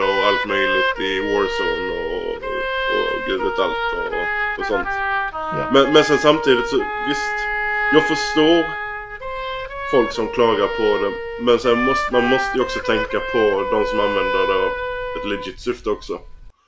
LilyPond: \new Staff \with { instrumentName = "oboe" } { \time 4/4 \tempo 4 = 124 b'4 c''4 ais'2~ | ais'4 c''2 ais'4~ | ais'8 gis'4 g'16 f'16 g'4 dis'4 | gis'4 ais'4 gis'2~ |
gis'2. c''4 | cis''4 ais'2. | d''4 g'4 c''8 b'8 c''4 | b'1 | }